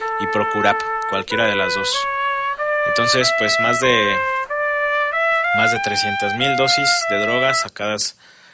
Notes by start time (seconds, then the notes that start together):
0.00 A4
1.29 B4
1.92 C#5
2.58 D5
3.19 E5
3.82 C5
4.49 D5
5.12 E5
5.43 F5
5.74 G5
6.39 F5
7.00 E5